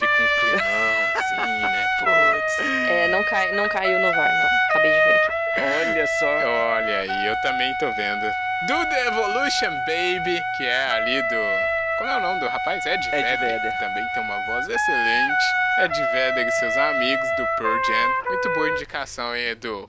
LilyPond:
\new Staff \with { instrumentName = "trumpet" } { \time 4/4 \tempo 4 = 102 d''4 e''4 fis''4. e''8 | dis''2~ dis''8 e''8 fis''4 | dis''4 e''2. | fis''1~ |
fis''2~ fis''8 e''4.~ | e''8 fis''2.~ fis''8~ | fis''4 gis''4 fis''4 e''4~ | e''2 c''4 b'4 | }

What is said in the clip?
Fica um climão assim, né? Putz. É, não, cai, não caiu no VAR, não. Acabei de ver aqui. Olha só. Olha aí, eu também tô vendo. Do The Evolution Baby, que é ali do. Como é o nome do rapaz? Ed, Ed Vedder. Vedder. Também tem uma voz excelente. Ed Vedder e seus amigos do Pearl Jam. Muito boa indicação, hein, Edu?